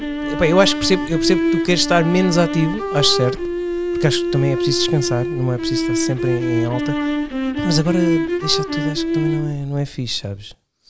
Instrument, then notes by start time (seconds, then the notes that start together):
viola
0.00 D4
1.10 E4
1.68 D4
2.78 G4
3.37 F4
5.58 E4
6.18 F4
6.41 E4
6.72 D4
7.30 C4
7.54 D4
7.86 E4
8.28 F4
8.40 G4
8.68 D4
8.95 E4